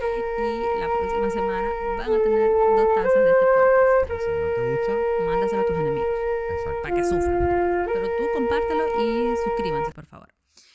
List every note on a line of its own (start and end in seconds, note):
0.00 2.03 A#4
2.06 3.03 A4
3.03 4.05 C5
4.09 6.86 A#4
6.86 7.86 F4
7.86 9.90 A#4